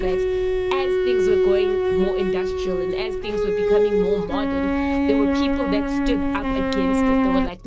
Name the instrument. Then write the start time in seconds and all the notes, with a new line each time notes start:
viola
0.00 F#4
3.22 G#4
4.28 C#4
6.42 C4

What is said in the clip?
that as things were going more industrial and as things were becoming more modern, there were people that stood up against it. They were like,